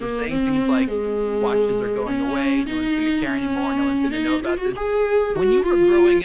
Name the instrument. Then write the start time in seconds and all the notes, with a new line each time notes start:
viola
0.00 A#3
0.29 C4
0.87 G#3
2.06 C#4
2.66 D#4
3.25 C#4
4.11 D#4
4.45 F4
4.57 F#4
4.76 G#4
5.35 F#4
5.63 F4